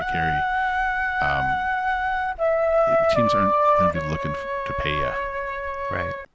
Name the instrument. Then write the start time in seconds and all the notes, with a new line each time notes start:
flute
0.00 F#5
2.38 E5
3.15 D5
3.94 C#5